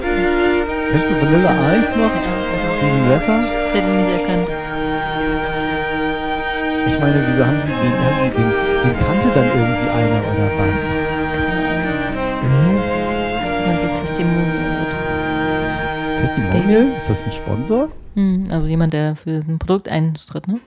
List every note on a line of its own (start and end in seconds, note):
0.00 0.66 D4
0.00 0.66 F4
0.00 1.89 A#4
0.00 0.64 F5
0.66 1.60 D#4
0.66 3.18 D#4
0.66 2.55 G5
1.60 1.90 D4
1.89 2.22 C4
1.89 3.17 C5
2.26 2.58 A#3
2.55 3.21 G#3
2.55 4.47 F5
3.18 4.47 A#3
3.18 4.46 D4
3.18 7.66 A#4
4.47 6.38 D#3
4.47 9.57 D#4
4.47 7.65 G5
6.38 7.02 D#4
7.03 7.67 D4
7.65 8.31 C4
7.65 8.31 C5
7.65 8.29 G#5
8.31 8.94 A#3
8.31 8.95 G4
8.31 8.94 G5
8.94 9.58 G#3
8.94 9.57 C5
8.94 10.21 F5
9.57 10.22 A#3
9.57 10.22 D4
9.57 12.12 A#4
10.22 11.48 D#3
10.22 13.40 D#4
10.22 12.76 G5
11.48 11.80 D#4
11.83 12.13 D4
12.13 12.45 C4
12.13 13.42 C5
12.46 12.73 A#3
12.73 13.37 G#3
12.73 14.03 F5
13.40 14.05 A#3
13.40 14.04 D4
13.40 17.90 A#4
14.03 17.88 D#3
14.03 17.87 D#4
14.03 17.86 G5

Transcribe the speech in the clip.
Echt? Kennst du Vanilla Ice noch? Ja, Diesen Rapper? ich hätte ihn nicht erkannt. Ich meine, wieso haben sie, wen, haben sie den, den kannte dann irgendwie einer oder was? Keine Ahnung. Äh? Wie man so Testimonial wird. Testimonial? Ist das ein Sponsor? Hm, also jemand, der für ein Produkt eintritt, ne?